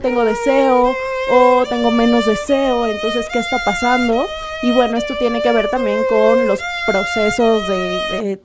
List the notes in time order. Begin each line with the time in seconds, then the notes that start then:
0.04 A#4
0.83 C5
1.64 D5
2.48 D#5
3.29 F5
4.12 D#5
4.95 D5
5.75 C5
6.58 F5
7.39 D#5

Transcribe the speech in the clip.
tengo deseo o tengo menos deseo, entonces, ¿qué está pasando? Y bueno, esto tiene que ver también con los procesos de,